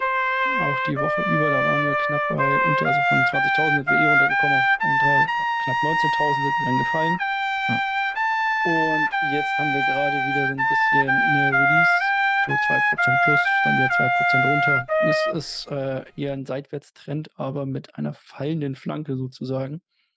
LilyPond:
\new Staff \with { instrumentName = "trumpet" } { \time 4/4 \tempo 4 = 125 c''2 d''2~ | d''4 c''4 f''4 g''4 | f''4 g''4 a''4 ais''4~ | ais''2. g''4~ |
g''4 a''2 g''4~ | g''2 a''4 g''4 | f''4 g''4 gis''4 f''4 | g''4 f''2 dis''4 | }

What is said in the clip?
Auch die Woche über, da waren wir knapp bei unter also von 20.000 sind wir eh runtergekommen auf unter knapp 19.000 sind wir dann gefallen. Ja. Und jetzt haben wir grade wieder so 'n bisschen 'ne Release, so 2 % plus, dann wieder 2 % runter. Es ist, äh, eher 'n Seitwärtstrend, aber mit einer fallenden Flanke sozusagen